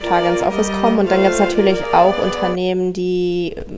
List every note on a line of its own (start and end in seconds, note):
0.00 0.51 A#3
0.00 0.49 F4
0.00 1.03 A#4
0.00 0.48 D5
0.49 0.99 G3
0.49 1.01 G4
0.49 1.01 D#5
0.99 1.51 A3
0.99 1.80 F4
0.99 1.54 C5
1.06 1.54 F5
1.54 2.04 A#3
1.54 2.05 A#4
1.54 2.55 D5
1.80 2.55 G#4
2.04 2.55 B3
2.04 2.55 D5